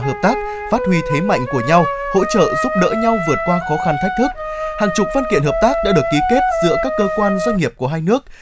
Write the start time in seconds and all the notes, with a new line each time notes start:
0.00 G#4
0.73 B4
1.45 C#5
2.17 D#5
2.88 E5
3.60 F#5
4.34 D#5
5.44 E5
6.14 F#5
6.51 E5
6.84 D#5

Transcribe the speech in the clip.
hợp tác, phát huy thế mạnh của nhau, hỗ trợ giúp đỡ nhau vượt qua khó khăn thách thức. Hàng chục văn kiện hợp tác đã được ký kết giữa các cơ quan doanh nghiệp của hai nước,